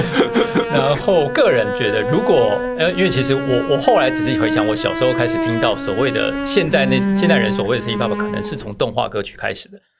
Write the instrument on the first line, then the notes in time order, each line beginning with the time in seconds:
cello
0.00 A#3
0.98 B3
2.90 C#4
3.83 D#4
4.77 E4
5.71 C#4
6.69 G3
7.64 G#3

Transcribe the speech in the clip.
然后个人觉得，如果呃，因为其实我我后来仔细回想，我小时候开始听到所谓的现在那现代人所谓的 City Pop，可能是从动画歌曲开始的。